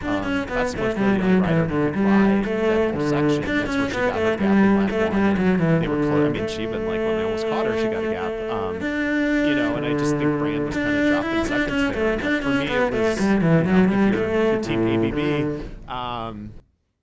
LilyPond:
\new Staff \with { instrumentName = "cello" } { \time 4/4 \tempo 4 = 123 d'8 cis'8 b8 a8 g8 fis8 e8 d8 | g4 a4 d4 d'8 cis'8 | b8 a8 g4 a8 g8 fis8 e8 | d4 a2.~ |
a2 d'2 | d2 d'4 e'8 d'8 | cis'8 a8 d'8 cis'8 b8 a8 g8 e8 | fis8 g8 a4 a,4 d4 | }